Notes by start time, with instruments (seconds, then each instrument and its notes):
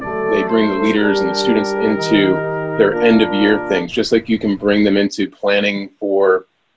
0.00 tuba F#3, trombone A3, horn A4, trumpet D5
0.49 trumpet C5
0.96 tuba G3, trombone D4, horn G4, trumpet A#4
1.95 tuba D#3, trombone D#4
2.89 tuba A#3, trombone D4, horn F4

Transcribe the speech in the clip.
they bring the leaders and the students into their end of year things, just like you can bring them into planning for